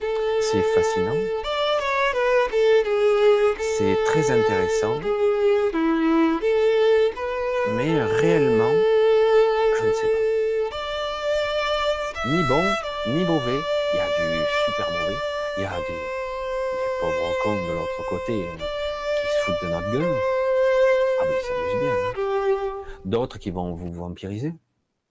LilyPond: \new Staff \with { instrumentName = "violin" } { \time 4/4 \tempo 4 = 84 a'2 d''8 cis''8 b'8 a'8 | gis'4 a'2 gis'4 | e'4 a'4 b'4 a'4~ | a'2. d''4~ |
d''4 e''4 d''2~ | d''2 c''2~ | c''2 d''2 | c''2 b'4 g'4 | }